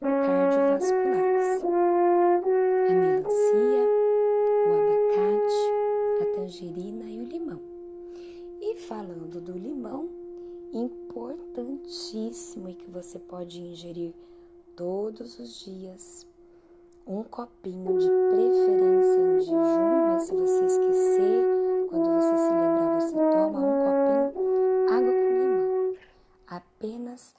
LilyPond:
\new Staff \with { instrumentName = "horn" } { \time 4/4 \tempo 4 = 74 cis'4 fis'4 f'4 fis'4 | gis'1 | f'1~ | f'1~ |
f'1~ | f'2 fis'2 | e'4 fis'2 e'4~ | e'8 dis'8 cis'4 fis'2 | }